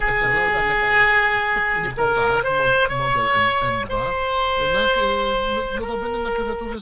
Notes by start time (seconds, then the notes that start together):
0.00 G#4
1.97 A#4
2.43 C5
2.88 C#5
3.89 C5
5.81 A#4